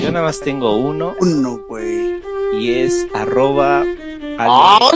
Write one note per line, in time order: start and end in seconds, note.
0.00 1.76 G4
1.77 2.21 F4
2.23 2.64 G4
2.64 3.08 F4
3.09 3.52 G4
3.52 3.96 F4
3.98 4.20 D#4
4.20 4.42 D4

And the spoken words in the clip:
yo nada más tengo uno Uno, güey. y es arroba Ale- ¡Ah!